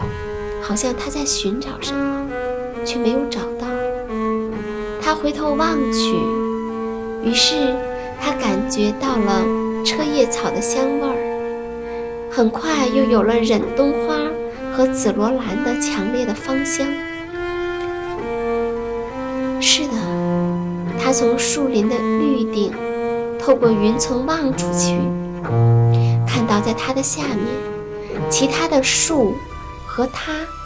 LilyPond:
\new Staff \with { instrumentName = "double bass" } { \time 4/4 \tempo 4 = 66 gis2 cis'8 b8 ais4 | b8 a8 gis4 a2 | b4 c'4 a4 ais4~ | ais2 a4 ais4 |
c'4 d'4 e'4 f'4 | ais4 c'4 f4 ais4 | a4 ais4 dis4 f4 | ais,4 dis4 gis4 dis4 | }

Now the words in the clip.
好像它在寻找什么，却没有找到。他回头望去，于是他感觉到了车叶草的香味儿，很快又有了忍冬花和紫罗兰的强烈的芳香。是的，他从树林的绿顶，透过云层望出去，看到在它的下面，其他的树和它